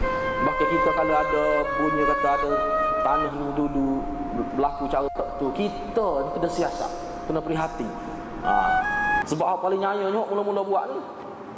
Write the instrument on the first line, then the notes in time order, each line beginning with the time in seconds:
flute
0.01 C5
1.63 C#5
2.47 D#5
3.28 F5
8.41 F#5
8.81 G#5